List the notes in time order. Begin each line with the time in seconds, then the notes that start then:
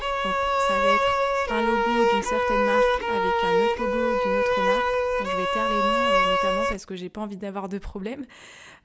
0.00 C#5
1.47 A#4
2.24 B4
3.01 A#4
3.77 B4
5.25 C#5